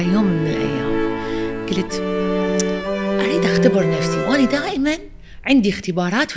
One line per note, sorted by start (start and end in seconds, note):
0.00 1.89 A2
0.00 1.88 C#4
0.00 1.88 E4
0.00 1.88 A4
1.88 2.84 F#3
1.88 2.84 D4
1.88 2.81 A4
1.88 3.75 D5
2.84 3.29 G3
2.84 4.71 G4
2.84 3.77 B4
3.29 3.76 F3
3.77 4.23 E3
3.77 4.70 C5
3.77 4.73 E5
4.23 4.70 C3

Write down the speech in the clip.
يوم من الأيام قلت أريد أختبر نفسي وأنا دائما عندي اختبارات